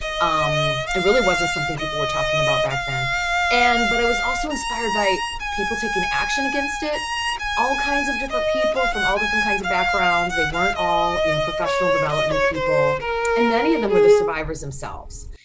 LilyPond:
\new Staff \with { instrumentName = "violin" } { \time 4/4 \tempo 4 = 134 dis''2 f''2 | dis''2 f''2~ | f''2 ais''2 | gis''2.~ gis''8 ais''8~ |
ais''8 gis''2 dis''4 f''8 | fis''8 gis''4 f''4. fis''8 f''8 | dis''2 cis''4 dis''8 cis''8 | c''4 ais'2 gis'4 | }